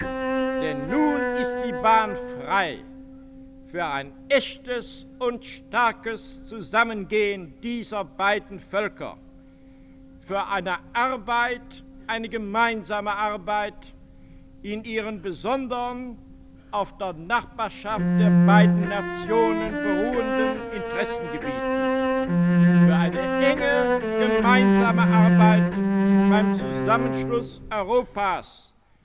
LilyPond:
\new Staff \with { instrumentName = "cello" } { \time 4/4 \tempo 4 = 70 c'4 b2 c'4~ | c'1~ | c'1~ | c'1~ |
c'1~ | c'4 f4 f'8 e'8 d'8 c'8 | ais4 c'4 f4 c'8 b8 | a8 g8 f4 g4 c4 | }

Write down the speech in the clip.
Denn nun ist die Bahn frei für ein echtes und starkes Zusammengehen dieser beiden Völker, für eine Arbeit, eine gemeinsame Arbeit in ihren besonderen auf der Nachbarschaft der beiden Nationen beruhenden Interessengebieten, für eine enge gemeinsame Arbeit beim Zusammenschluss Europas,